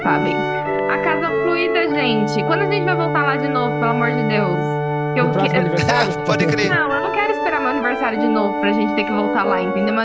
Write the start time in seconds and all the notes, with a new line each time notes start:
0.00 D3 D4 F#4 F#5
0.64 G3 B4 E5
1.23 A3 C#4 A4
1.88 D3 D4 F#5
6.25 D4
6.89 C#4 E4 A5
7.21 D4
7.54 E4
7.82 G5
8.12 D4 F#5
9.08 B4
9.38 A#3 C#4 C#5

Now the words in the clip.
sabem. A Casa Fluida, gente. Quando a gente vai voltar lá de novo, pelo amor de Deus? Que No eu próximo que- aniversário? Pode crer. Não, eu não quero esperar meu aniversário de novo pra gente ter que voltar lá, entendeu? Meu